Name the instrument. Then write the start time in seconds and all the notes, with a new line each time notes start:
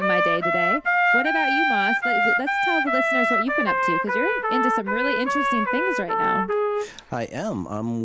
trumpet
0.00 D5
0.41 E5
0.85 F5
1.24 G5
2.01 F5
2.45 G5
2.86 E5
3.47 D5
3.66 C5
4.07 B4
4.43 A4
4.86 B4
5.25 C#5
5.65 B4
6.08 A4
6.48 G#4